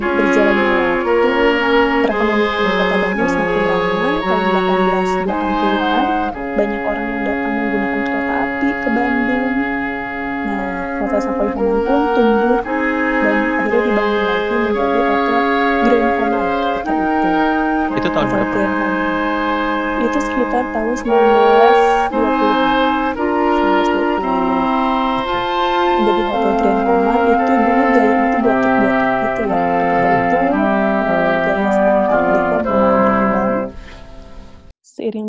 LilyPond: <<
  \new Staff \with { instrumentName = "flute" } { \time 4/4 \tempo 4 = 57 cis''2 gis''2 | ais''4 gis''8 fis''8 f''2~ | f''2.~ f''16 fis''8. | gis''2 f''2 |
g''4 gis''2. | g''4 gis''4 ais''2 | a''4 f''2 e''4 | f''4 e''4 d''4 c''4 | }
  \new Staff \with { instrumentName = "oboe" } { \time 4/4 gis'4 ais'4 c''4 cis''4~ | cis''4 c''4 gis'2~ | gis'2. ais'4 | gis'4 c''4 cis''4. c''8 |
ais'4 c''2. | cis''4 c''4 ais'4 c''4~ | c''4. ais'8 a'4 g'4 | a'4 g'4. f'8 e'4 | }
  \new Staff \with { instrumentName = "clarinet" } { \time 4/4 f'4. cis'8 gis'4 cis'16 gis'8. | fis'4 dis'4 cis'2~ | cis'1 | dis'4 gis'2. |
dis'1 | ais'4 dis'4 f'4 c'4 | f'4 c'2.~ | c'2 b4 g4 | }
  \new Staff \with { instrumentName = "bassoon" } { \time 4/4 cis'8 c'8 ais4 gis8 fis8 f4 | fis4 gis4 cis2~ | cis2 cis'8 c'8 ais4 | c'4 gis4 cis'2 |
dis'4 gis2. | ais4 c'4 d'4 e'4 | f'4 a8 ais8 c'4 c4 | f4 g8 f8 g8 f,8 c4 | }
>>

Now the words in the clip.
berjalannya waktu, perekonomian di kota Bandung semakin ramai tahun 1880-an. Banyak orang yang datang menggunakan kereta api ke Bandung. Nah, Hotel Savoy Homan pun tumbuh dan akhirnya dibangun lagi menjadi Hotel Grand Homan ketika itu. Itu tahun Hotel berapa, Grand Mbak? Homan. Itu sekitar tahun 1920-an. 1920 Oke. menjadi Hotel Grand Homan itu dulu gayanya tuh gotik-gotik gitu ya. Ketika Mhm. itu eh, gaya style Art Deco mulai berkembang. Seiring